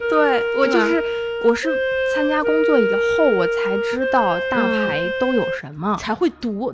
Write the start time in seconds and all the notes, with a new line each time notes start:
0.00 A#4
1.62 C5
2.42 A#4
3.98 C5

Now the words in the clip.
对我就是我是。参加工作以后，我才知道大牌都有什么，才会读。